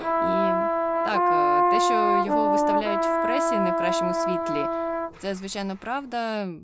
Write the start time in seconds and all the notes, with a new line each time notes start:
0.00 E4
1.14 F4
2.27 D4
2.84 E4